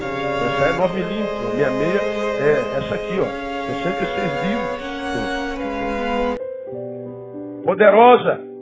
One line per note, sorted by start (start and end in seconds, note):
0.00 0.78 C#3
0.00 4.80 G#4
0.00 0.80 C#5
0.00 0.80 F5
0.78 3.17 G#3
0.78 3.21 C5
0.78 3.20 D#5
3.17 3.97 C#4
3.17 5.55 C#5
3.17 4.78 F5
3.99 4.79 B3
4.78 5.59 A#3
4.78 5.97 C#4
4.78 5.58 F#5
5.55 6.35 B4
5.55 6.37 F5
5.62 6.37 G#3
5.97 6.37 B3